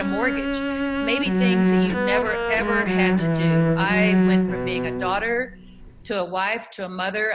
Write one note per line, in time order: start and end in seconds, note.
0.00 1.25 C#4
1.25 1.89 F#3
1.93 2.25 B3
2.25 2.57 A#3
2.59 2.86 G#3
2.86 3.18 F#3
3.19 3.83 E3
3.88 4.48 F#3
4.48 5.12 B2